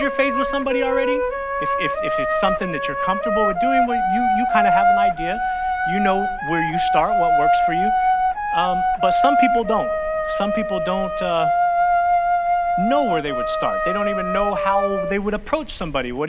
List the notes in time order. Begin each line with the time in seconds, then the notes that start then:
0.00 C#5
0.68 B4
1.30 C#5
1.94 D#5
2.59 C#5
3.21 D#5
3.55 F5
3.87 F#5
4.49 F5
5.15 F#5
6.38 G#5
6.71 F#5
7.07 F5
7.69 F#5
8.34 G#5
8.65 F#5
8.98 F5
9.63 D#5
11.33 F5
13.25 D#5
14.52 D5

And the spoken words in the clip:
your faith with somebody already, if, if, if it's something that you're comfortable with doing, well, you, you kind of have an idea. You know where you start, what works for you. Um, but some people don't. Some people don't uh, know where they would start. They don't even know how they would approach somebody. What